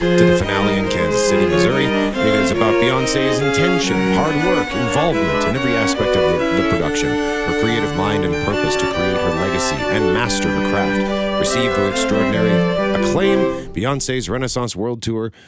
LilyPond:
<<
  \new Staff \with { instrumentName = "violin" } { \time 4/4 \tempo 4 = 141 c''4 dis''4 c''4. cis''8 | dis''4 f''4 cis''4 dis''4 | f''4 fis''2. | e''4 fis''4 d''4 e''4 |
fis''2.~ fis''8 g''8 | a''4 g''8 a''2~ a''8 | g''2 d''4 e''4 | f''8 e''8 d''2 c''4 | }
  \new Staff \with { instrumentName = "violin" } { \time 4/4 gis'4 ais'4. gis'4. | ais'4 c''4 ais'4. gis'8~ | gis'4 ais'4 b'4 cis''4 | b'4 cis''4 b'4. a'8~ |
a'1 | d''2 e''4 d''8 a'8 | b'2. c''4~ | c''2 b'4 g'4 | }
  \new Staff \with { instrumentName = "viola" } { \time 4/4 f'4 dis'2 f'4 | dis'8 d'8 c'4 f'4 dis'4 | cis'2 d'4 cis'8 d'8 | e'8 d'8 cis'4 fis'4 e'4 |
d'1 | fis'4 g'2 fis'4 | d'2 g'2 | c'4 a'4 g'8 f'8 e'4 | }
  \new Staff \with { instrumentName = "cello" } { \time 4/4 f4 g4 gis4 g8 f8 | g4 a4 ais4 c'4 | cis'4 fis4 b4 ais4 | gis4 ais4 b4 cis'4 |
d'2 d2 | d'8 cis'8 b4 c'4 d'4 | g2. c'8 b8 | a8 g8 f4 g4 c4 | }
>>